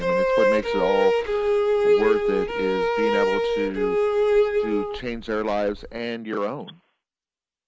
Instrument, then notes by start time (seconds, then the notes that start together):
violin
0.00 C5
0.63 A#4
1.25 G#4
2.47 A#4
3.74 G#4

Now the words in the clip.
I mean, it's what makes it all worth it is being able to to change their lives and your own.